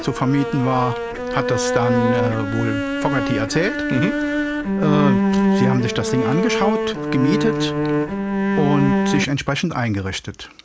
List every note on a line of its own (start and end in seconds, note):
0.00 1.15 A#3
1.16 2.31 B3
2.33 3.48 C#4
3.49 4.64 D4
4.64 5.78 G3
5.78 6.94 A3
6.94 8.08 D3
8.08 9.23 G3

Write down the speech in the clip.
zu vermieten war. Hat das dann äh, wohl Fogerty erzählt. Mhm. Äh, sie haben sich das Ding angeschaut, gemietet und sich entsprechend eingerichtet.